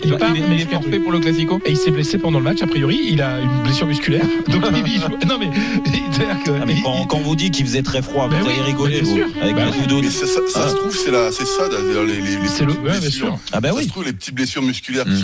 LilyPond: \new Staff \with { instrumentName = "viola" } { \time 4/4 \tempo 4 = 148 fis'8 e'8 d'8 cis'8 e'2 | fis'4 e'2. | d'2 e'4 d'4 | cis'1~ |
cis'1 | d'2 e'4 d'4 | cis'4 fis'4 g'4 fis'4 | g'4 fis'8 e'8 d'2 | }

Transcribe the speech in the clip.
Il part, il est, mais il est jusqu'à un forfait pour le Classico Et il s'est blessé pendant le match, a priori. Il a une blessure musculaire. Donc il joue. Non mais, c'est-à-dire que. Ah, mais il- quand, vous dit qu'il faisait très froid, Ben vous oui, allez rigoler, ben vous, avec Ben oui. Mais ça, ça, ça Ah. se trouve, c'est la, c'est ça, d'ailleurs, les, les, les C'est le- petites ouais, blessures. sûr. Ah ben ça oui. se trouve, les petites blessures musculaires qui Mm.